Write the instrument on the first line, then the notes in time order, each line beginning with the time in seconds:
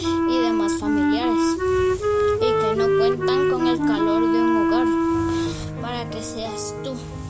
clarinet
0.00 E4
0.80 D4
1.19 E4
1.56 F#4
1.99 G#4
2.38 A4
2.75 G4
3.17 F#4
3.56 E4
3.77 D4
3.96 E4